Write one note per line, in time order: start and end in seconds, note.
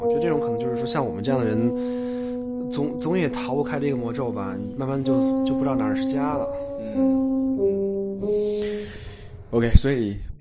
0.00 1.26 A#3
1.26 5.03 B3
5.03 6.30 C4
6.31 6.94 C#4
6.94 7.56 C4
7.56 8.20 G3
8.21 8.84 G#3